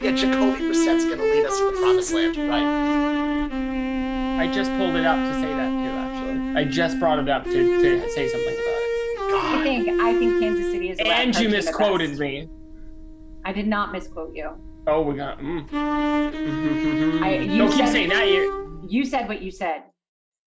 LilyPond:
\new Staff \with { instrumentName = "viola" } { \time 4/4 \tempo 4 = 103 c'4 e'4 a'8 g'8 fis'8 e'8 | d'2 c'2~ | c'1~ | c'8. f'4 ais'2 g'16~ |
g'16 dis'8 f'2 dis'4~ dis'16~ | dis'1~ | dis'2. d'4 | dis'2 d'4 g'4 | }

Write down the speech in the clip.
Yeah, Jacoby Brissett's going to lead us to the promised land. Right. I just pulled it up to say that too. Actually, I just brought it up to to say something about it. I think I think Kansas City is. And you misquoted me. I did not misquote you. Oh, we got. Mm. Mhm. I- you Don't keep said- saying that. You. You said what you said.